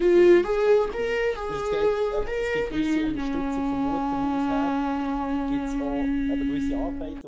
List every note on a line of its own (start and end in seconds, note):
0.00 0.43 F4
0.43 0.89 G#4
0.93 1.35 A#4
1.35 2.26 G#4
2.26 2.70 A#4
2.70 3.15 D#4
3.15 7.21 C#4